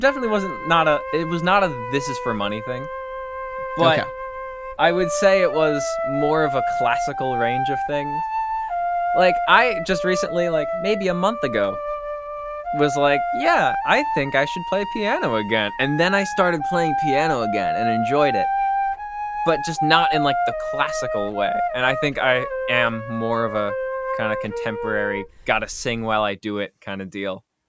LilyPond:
\new Staff \with { instrumentName = "flute" } { \time 4/4 \tempo 4 = 76 c''2 b'4 c''4~ | c''2 d''4 e''4 | f''4 g''4 a''4 f''4 | e''8 d''8 e''4 d''2 |
f''4 g''8 a''8 ais''2 | gis''4 g''4 f''4 g''4 | gis''4 g''8 f''8 dis''4 f''8 dis''8 | cis''8 c''8 cis''4 c''4 ais'4 | }